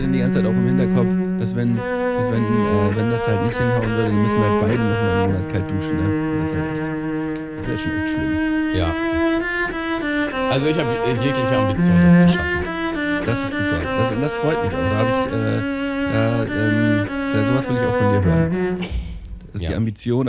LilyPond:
\new Staff \with { instrumentName = "cello" } { \time 4/4 \tempo 4 = 102 fis2. b4 | gis4 ais4 b8 ais8 gis4 | ais4 dis2.~ | dis4 dis'2 e'4 |
f'8 e'8 d'8 c'8 ais4 c'4 | f4 f'8 e'8 d'8 cis'8 d'8 c'8 | ais4 c'4 cis'2 | d'4 cis'4 b4 e8 fis8 | }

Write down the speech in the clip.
dann die ganze Zeit auch im Hinterkopf, dass wenn, dass wenn, äh, wenn das halt nicht hinhauen würde, dann müssen wir halt beide noch mal einen Monat kalt duschen, ne? Und Das ist halt echt, das wäre schon echt schlimm. Ja. Also ich habe jegliche Ambition, das zu schaffen. Das ist super. Das, und das freut mich auch. Da habe ich, äh, da, ähm, da, sowas will ich auch von dir hören. dass Ja. die Ambition